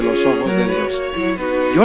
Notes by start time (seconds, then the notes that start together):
0.00 C#4 F4 G#4 C#5
0.44 F#3 F#4 A#4
0.67 G#3 B4
0.89 A#3 C#5
1.14 F#3 E4
1.35 B3 D#4 F#4 B4